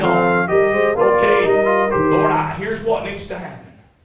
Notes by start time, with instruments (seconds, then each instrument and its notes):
0.00 tuba F3, trombone C4, horn A4, trumpet F5
0.47 tuba G3, trombone G4, horn A#4, trumpet D#5
0.71 tuba G#3, horn C5
0.94 tuba A#3, trombone F4, horn A#4, trumpet D5
1.22 tuba G#3
1.43 tuba G3, trombone D#4, trumpet D#5
1.65 trombone F4
1.90 tuba D#3, trombone G4, trumpet C5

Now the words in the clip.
are. Okay, Lord, I, here's what needs to happen.